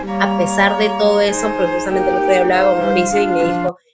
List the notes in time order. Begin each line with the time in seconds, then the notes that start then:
0.00 G3 A#3
0.06 C#5 A#5
1.25 G#3 D#4 C5 G#5
1.89 A#3 G4 G5
2.48 G#3 C5 F5
2.79 G3
3.09 G#3 D4 F4
3.43 F3